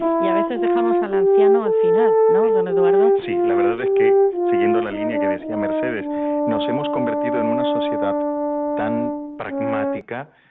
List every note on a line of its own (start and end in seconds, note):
0.00 0.54 E4
0.54 1.08 F4
1.09 1.62 G4
1.62 2.67 A4
2.67 3.21 G4
3.22 3.76 F4
3.79 4.32 G4
4.32 4.86 F4
4.89 5.11 D#4
5.11 5.38 D4
5.41 5.95 D#4
5.95 9.45 D4
9.45 10.00 C#4